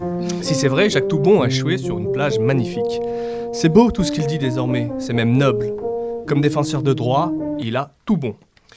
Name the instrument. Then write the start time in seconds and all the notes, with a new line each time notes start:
tuba
0.00 F3
0.44 C4
0.91 G3
1.37 C3
1.83 F3
2.03 G3
2.27 A3
2.52 F3
2.73 A#3
3.98 D4
4.18 A#3
4.42 D#4
4.67 D4
4.88 C4
5.13 A#3
5.34 G#3
5.81 A#3
6.25 D#3
7.15 D#4
7.39 D4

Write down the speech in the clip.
Si c'est vrai, Jacques Toubon a échoué sur une plage magnifique. C'est beau tout ce qu'il dit désormais, c'est même noble. Comme défenseur de droit, il a tout bon.